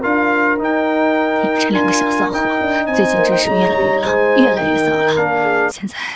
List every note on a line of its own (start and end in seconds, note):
0.00 0.58 D4
0.00 0.58 F4
0.00 2.86 A#4
0.00 0.59 F5
0.58 1.72 D#4
0.58 1.72 G5
1.72 2.29 D4
1.72 2.31 F4
1.72 2.29 G#5
2.31 2.60 D#4
2.31 5.16 D#4
2.31 2.86 G5
2.61 2.86 D4
2.86 3.15 C4
2.86 3.46 C5
2.86 3.29 G#5
3.15 3.44 A#3
3.30 3.44 G5
3.44 3.73 G#3
3.44 4.04 C#5
3.44 4.02 A#5
3.75 4.03 G3
4.04 4.58 G#3
4.04 4.58 C5
4.04 4.56 G#5
4.56 5.15 D#3
4.56 5.42 A#4
4.56 5.13 G5
5.15 5.71 A#3
5.15 5.71 D4
5.15 5.71 F5
5.42 5.70 G#4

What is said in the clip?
你们这两个小骚货，最近真是越来越浪，越来越骚了。现在